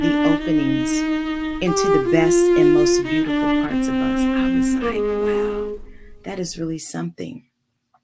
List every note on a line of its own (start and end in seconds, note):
0.00 0.39 D4
0.39 1.62 D#4
1.66 2.05 G4
2.05 3.04 F4
3.04 3.25 D#4
3.26 3.67 D4
3.69 4.82 C4
4.82 4.92 A#3
4.92 5.74 G#3